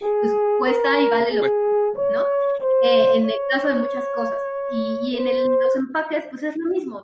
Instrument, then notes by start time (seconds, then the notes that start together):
horn
0.01 G#4
0.66 A#4
1.29 G#4
1.95 C#5
2.60 C5
3.21 C#5
5.16 C5